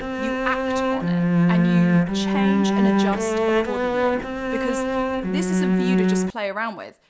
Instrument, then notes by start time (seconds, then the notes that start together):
cello
0.00 C4
1.01 F3
2.07 G3
3.15 A3
3.65 B3
4.22 C4
5.22 F#3